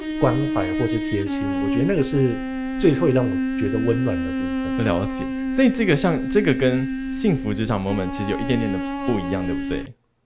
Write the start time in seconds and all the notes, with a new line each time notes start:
0.00 D#4
1.26 C#4
1.95 C4
7.87 C#4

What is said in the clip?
关怀或是贴心，我觉得那个是。最会让我觉得温暖的部分。了解，所以这个像这个跟幸福职场 moment 其实有一点点的不一样，对不对？